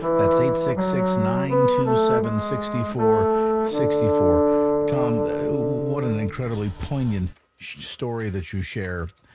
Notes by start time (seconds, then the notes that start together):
0.00 E3
0.75 F#3
1.48 B3
1.84 A3
2.22 G#3
2.96 A3
3.70 D3